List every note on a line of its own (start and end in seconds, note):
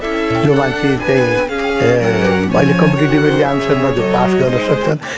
0.00 0.48 C#4
0.00 0.52 E4
0.00 0.98 A4
0.00 0.50 E5
0.48 0.97 D4
0.48 0.99 F#5
0.55 1.50 D4
0.99 1.49 B3
0.99 1.49 B4
0.99 1.48 G#5
1.48 1.98 C#4
1.48 2.96 C#4
1.48 1.98 G#4
1.48 1.97 F5
1.98 2.49 F#3
1.98 2.47 A#4
1.98 2.50 F#5
2.49 2.96 F3
2.49 3.22 C#5
2.49 2.96 G#5
2.96 3.45 D#3
2.96 3.45 F#4
2.96 3.44 F#5
3.24 3.48 C5
3.44 3.96 C#3
3.44 3.98 G#4
3.44 4.45 C#5
3.44 3.93 E5
3.96 4.43 F#3
3.96 4.20 A4
3.96 4.92 D#5
4.20 4.45 F#4
4.43 4.92 G#3
4.43 4.70 D#4
4.43 4.92 C5
4.70 4.82 G#4
4.84 4.92 F#4